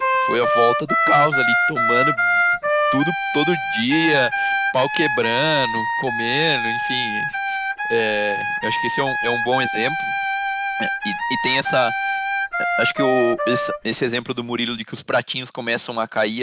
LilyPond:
\new Staff \with { instrumentName = "trumpet" } { \time 4/4 \tempo 4 = 139 c''4 d''4 e''4 f''4 | e''4 f''4 d''4 g''4~ | g''4 gis''4 g''4 gis''4 | ais''2 gis''2~ |
gis''4 g''4 gis''2 | ais''4 gis''4 g''2~ | g''4. gis''8 ais''4 g''4~ | g''4 f''4 dis''4 d''4 | }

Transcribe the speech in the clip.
foi a volta do caos ali, tomando tudo todo dia, pau quebrando, comendo, enfim. É, acho que esse é um, é um bom exemplo. E, e tem essa. Acho que o, esse, esse, exemplo do Murilo de que os pratinhos começam a cair,